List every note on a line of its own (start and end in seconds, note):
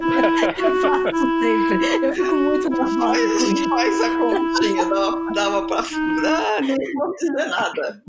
0.00 0.52 E4
0.56 1.09 F#4
1.09 2.16 E4
2.16 2.67 F#4
2.67 5.89 E4
5.89 6.43 D#4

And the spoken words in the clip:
Eu faço sempre. Eu fico muito nervosa. Faz, faz a continha, dava, para. Ah, não vou dizer nada.